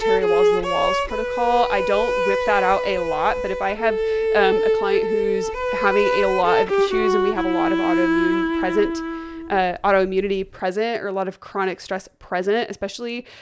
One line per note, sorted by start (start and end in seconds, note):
0.00 0.21 A4
0.21 0.63 G#4
0.63 1.07 C#5
1.09 3.76 B4
3.76 5.54 A4
5.54 6.43 B4
6.44 6.67 A4
6.68 6.90 G4
6.90 7.35 F#4
7.35 9.59 E4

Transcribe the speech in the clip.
Terry Wahls the Wahls protocol. I don't whip that out a lot, but if I have um, a client who's having a lot of issues and we have a lot of autoimmune present uh, autoimmunity present or a lot of chronic stress present especially